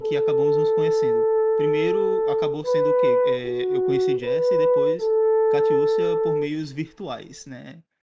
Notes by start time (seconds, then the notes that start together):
0.00 A4
2.63 B4
3.44 F#4
4.22 B4
4.98 A4